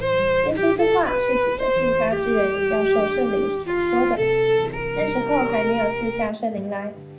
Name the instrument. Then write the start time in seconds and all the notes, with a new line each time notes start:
violin
0.00 C5
0.56 G4
0.78 A4
1.06 B4
1.58 C5
2.10 G4
3.66 F4
4.17 A4
4.72 A#4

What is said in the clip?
耶稣这话是指着信他之人要受圣灵所说的。那时候还没有四下圣灵来，